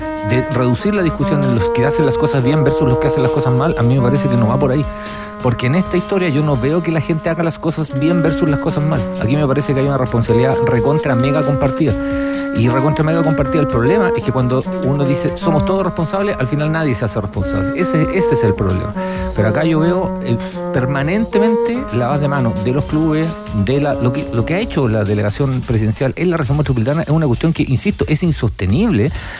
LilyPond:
\new Staff \with { instrumentName = "bassoon" } { \time 4/4 \tempo 4 = 76 dis'4 gis8 g8 ais4 dis4~ | dis4 g4 gis2~ | gis2 cis'4 fis4 | gis4 ais4 c'4 cis'4 |
dis'8 cis'8 c'8 ais8 gis8 fis8 f8 g8 | gis2 cis'8 c'8 ais8 gis8 | fis8 f8 fis4 f4 ais8 gis8 | fis4 gis4 cis2 | }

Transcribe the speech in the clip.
de reducir la discusión en los que hacen las cosas bien versus los que hacen las cosas mal, a mí me parece que no va por ahí. Porque en esta historia yo no veo que la gente haga las cosas bien versus las cosas mal. Aquí me parece que hay una responsabilidad recontra mega compartida. Y recontra mega compartida el problema es que cuando uno dice somos todos responsables, al final nadie se hace responsable. Ese, ese es el problema. Pero acá yo veo permanentemente la base de mano de los clubes, de la, lo, que, lo que ha hecho la delegación presidencial en la región metropolitana es una cuestión que, insisto, es insostenible.